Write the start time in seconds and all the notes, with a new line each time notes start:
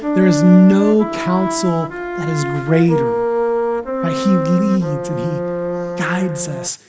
0.00 D4
0.98 E4
1.90 F4
2.88 A#3
3.84 C4
4.80 F3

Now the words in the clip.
There is no counsel that is greater. Right? He leads and he guides us.